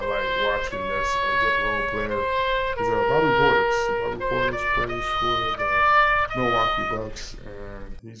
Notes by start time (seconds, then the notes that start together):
0.00 C5
0.70 C#5
2.09 C5
2.76 A#4
4.20 C5
4.52 D5
4.88 D#5
5.58 D5
6.29 D#5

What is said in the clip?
like watching that's a good role player is uh, Bobby Portis. Bobby Portis plays for the Milwaukee Bucks, and he's